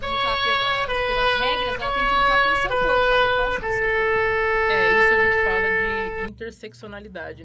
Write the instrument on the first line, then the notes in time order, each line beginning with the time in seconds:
oboe
0.02 C#5
0.88 B4
1.81 C#5
2.69 B4
3.61 A4